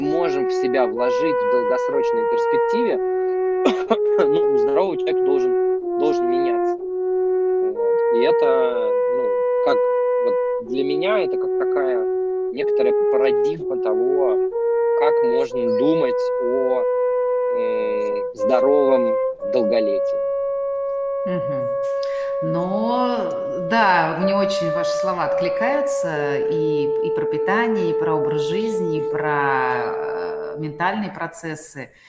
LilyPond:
\new Staff \with { instrumentName = "horn" } { \time 4/4 \tempo 4 = 62 fis'4 b'4 ais'4 fis'4 | gis'4 fis'4 f'4 fis'4 | ais'4 b'2 fis'4~ | fis'4 gis'4 fis'4 ais'4 |
b'2. c''4 | cis''1~ | cis''4 d''4 cis''4 a'4~ | a'1 | }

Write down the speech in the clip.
можем в себя вложить в долгосрочной перспективе, ну, у здорового человека должен, должен меняться. Вот. И это, ну, как вот для меня это как такая некоторая парадигма того, как можно думать о э, здоровом долголетии. Угу. Но да, мне очень ваши слова откликаются и, и про питание, и про образ жизни, и про э, ментальные процессы.